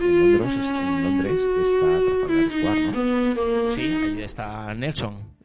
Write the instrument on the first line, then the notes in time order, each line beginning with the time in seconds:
viola
0.00 F4
0.41 C#4
1.25 F#4
2.29 E4
2.50 D#4
2.93 B3
3.35 A#3
3.77 D#4